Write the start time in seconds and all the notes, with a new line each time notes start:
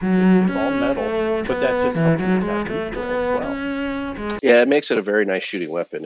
0.01 F#3
0.48 C#4
0.95 A3
1.47 B3
1.94 E3
2.18 F#3
2.41 G#3
2.68 A3
2.94 B3
3.42 C#4
4.16 G#3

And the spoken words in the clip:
it's it's all metal, but that just helps you with that recoil as well. Yeah, it makes it a very nice shooting weapon.